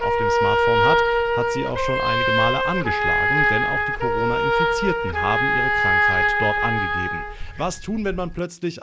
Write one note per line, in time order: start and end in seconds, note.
0.00 1.70 A#4
1.74 2.84 C5
2.84 3.97 G#4
4.00 5.13 A#4
5.13 7.39 G#4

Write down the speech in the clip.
auf dem Smartphone hat, hat sie auch schon einige Male angeschlagen, denn auch die Corona-Infizierten haben ihre Krankheit dort angegeben. Was tun, wenn man plötzlich